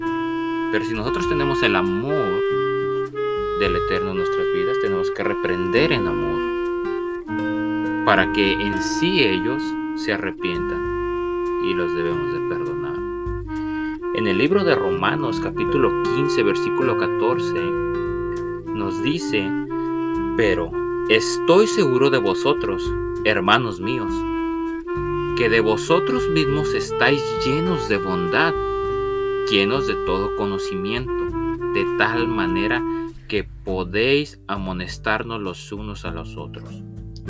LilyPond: \new Staff \with { instrumentName = "clarinet" } { \time 4/4 \tempo 4 = 58 e'4 f'4 g'4 gis'4 | g'4 f'2 dis'4~ | dis'2 f'2~ | f'4 dis'8 f'8 g'8 e'8 f'4~ |
f'2 e'8 d'8 e'4 | f'2. e'4 | f'4 g'4 a'4 g'4~ | g'2 f'16 e'16 f'8 e'4 | }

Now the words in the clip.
Pero si nosotros tenemos el amor del Eterno en nuestras vidas, tenemos que reprender en amor para que en sí ellos se arrepientan y los debemos de perdonar. En el libro de Romanos capítulo 15 versículo 14 nos dice, pero estoy seguro de vosotros, hermanos míos, que de vosotros mismos estáis llenos de bondad, llenos de todo conocimiento, de tal manera que podéis amonestarnos los unos a los otros.